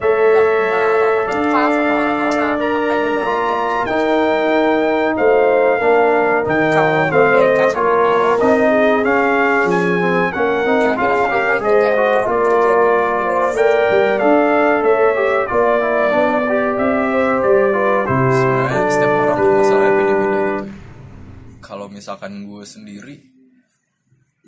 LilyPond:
<<
  \new Staff \with { instrumentName = "trumpet" } { \time 4/4 \tempo 4 = 93 e''2 f''2 | ais''2 g''2 | f''2 g''4 f''8 dis''8 | cis''4 dis''4 f''4 gis''4 |
fis''4 f''4 dis''4 d''4~ | d''4 g''4 f''4 e''4 | d''2 e''4 d''4 | c''4 d''4 b'2 | }
  \new Staff \with { instrumentName = "horn" } { \time 4/4 cis''2 d''2~ | d''2 ais'2 | c''4 ais'2 c''4 | ais'4. gis'2~ gis'8 |
ais'4 gis'8 ais'8 c''4 ais'4~ | ais'8 c''8 d''2 cis''4 | d''2~ d''8 c''4 b'8 | g'4 a'4 g'2 | }
  \new Staff \with { instrumentName = "trombone" } { \time 4/4 a'1 | ais'4 f'4 dis'2~ | dis'4 d'4 dis'4 c'4 | f'4 dis'4 cis'4. c'8 |
cis'8 dis'8 f'8 g'8 gis'8 fis'8 f'4~ | f'4 ais'4 a'4. g'8 | f'8 e'8 d'8 g'2 f'8 | e'4 d'2. | }
  \new Staff \with { instrumentName = "tuba" } { \time 4/4 a2 d'2~ | d'4 ais4 dis'2 | a4 ais4 dis4 a4 | ais4 c'4 cis'4 f4 |
ais8 c'8 cis'4 gis4 ais4~ | ais4 a8 g8 d'4 a4 | ais4 b4 c'4 g4 | c4 fis4 g2 | }
>>